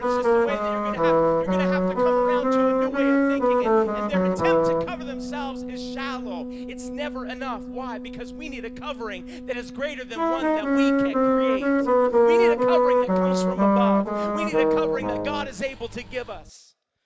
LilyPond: \new Staff \with { instrumentName = "bassoon" } { \time 4/4 \tempo 4 = 124 b8 ais8 gis4 e4 fis4 | b4 c'4 cis'4 b8 a8 | gis8 fis8 e4 b2~ | b1~ |
b1~ | b4 e'8 dis'8 cis'4 c'4 | cis'8 b8 ais4 b4 fis4 | g4 gis4 dis4 gis,4 | }